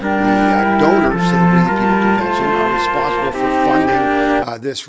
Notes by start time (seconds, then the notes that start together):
0.00 G3 D4 A#4 G5
0.58 E4
1.09 F3 F4 A4 A5
1.67 G3 A#4
2.20 A3 C5
2.77 A#3
3.32 C4 D#4 G4 G5
3.90 A#3 D4